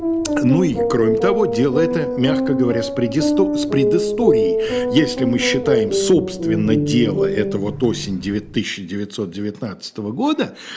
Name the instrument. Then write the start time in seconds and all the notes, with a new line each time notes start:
tuba
0.00 E4
0.26 D4
0.48 C4
0.75 A#3
1.00 A3
1.19 A#3
1.72 B3
2.23 C4
2.68 C#4
3.19 D4
3.69 G#3
4.19 A3
4.69 B3
5.16 C4
5.39 B3
5.63 A3
5.89 G3
6.15 F#3
6.39 E3
6.66 D3
7.14 G3